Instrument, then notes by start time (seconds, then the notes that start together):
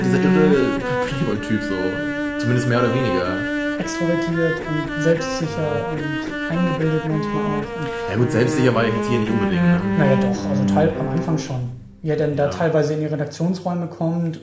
cello
0.00 F#3
0.53 C#4
0.81 B3
1.09 C#4
1.36 D4
2.72 C4
3.25 D4
3.81 E4
4.33 F4
4.64 E4
4.88 D4
5.18 C4
5.43 A#3
5.99 D#4
6.29 D4
6.53 C4
6.82 A#3
7.10 G#3
7.63 A#3
8.17 D#3
8.72 G#3
9.28 G3
9.53 F3
9.80 G3
10.36 G2
10.91 C3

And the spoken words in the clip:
dieser irre Playboy-Typ, so. Zumindest mehr oder weniger. Extrovertiert und selbstsicher ja. und eingebildet manchmal auch. Und ja gut, selbstsicher war er jetzt hier nicht unbedingt, ne? Naja doch, also teil, am Anfang schon er dann da teilweise in die Redaktionsräume kommt.